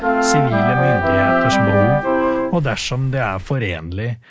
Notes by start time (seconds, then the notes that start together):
0.00 A3 C4 F4 F5
0.49 G3 B3 G4 E5
0.74 F3 D5
1.00 E3 C4 E5
1.26 F3
1.50 G3 D5
1.76 B3
2.02 C3 E4 C5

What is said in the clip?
sivile myndigheters behov og dersom det er forenlig